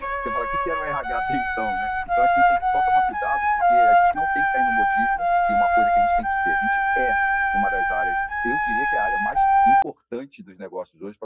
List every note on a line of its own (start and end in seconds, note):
0.00 1.02 C#5
1.02 2.05 F#5
2.07 2.59 F5
2.59 3.11 F#5
3.12 3.60 G#5
3.60 4.12 F5
4.14 5.18 G5
5.18 6.21 F5
6.22 8.28 G5
8.28 9.31 G#5
9.33 9.82 G5